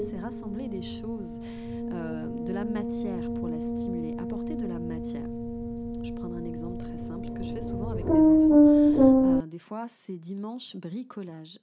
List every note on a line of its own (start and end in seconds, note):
0.00 8.06 A#3
8.08 8.49 D#4
8.49 8.93 D4
8.96 9.40 C4